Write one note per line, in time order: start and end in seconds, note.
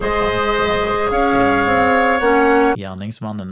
0.00 1.10 G#3
0.00 2.20 G#4
0.00 1.10 C5
0.00 1.10 D#5
1.10 1.65 C#4
1.10 2.75 C#5
1.10 2.19 F5
1.65 2.20 C4
2.19 2.75 A#3
2.19 2.75 C#4
2.19 2.74 F#5